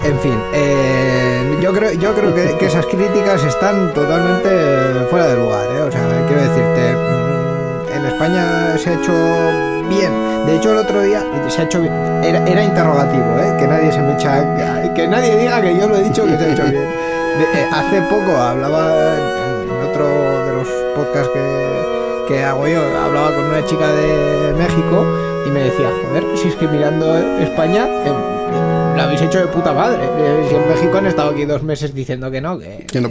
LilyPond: <<
  \new Staff \with { instrumentName = "violin" } { \time 4/4 \tempo 4 = 61 cis''2 dis''4 e''4 | fis''8 e''8 dis''4 e''2 | fis''4 gis''4 fis''4. e''8~ | e''1~ |
e''8 fis''8 gis''2 fis''4 | e''4 dis''2 e''4 | dis''4 cis''2 dis''4~ | dis''4 cis''4. b'4. | }
  \new Staff \with { instrumentName = "horn" } { \time 4/4 ais'2 b'2 | cis''4 b'2.~ | b'8 a'8 gis'4 cis''4 b'4 | gis'1~ |
gis'8 a'8 b'4 cis''2 | ais'4 b'2.~ | b'2 ais'8 gis'8 fis'4 | gis'2 fis'2 | }
  \new Staff \with { instrumentName = "clarinet" } { \time 4/4 fis'2. gis'4 | fis'2 gis'2 | dis'4 e'2 dis'4 | b1~ |
b4 e'2 fis'4~ | fis'2. e'4 | fis'4 gis'4 fis'8 e'8 dis'8 cis'8 | b2 ais4 dis'4 | }
  \new Staff \with { instrumentName = "double bass" } { \time 4/4 fis2 b8 ais8 gis4 | ais4 b4 e2 | b4 cis'8 b8 a4 b4 | e1~ |
e4 e'8 dis'8 cis'8 b8 ais4 | fis4 b4 ais4 gis4 | fis4 e4 fis4 b8 ais8 | gis8 fis8 e4 fis4 b,4 | }
>>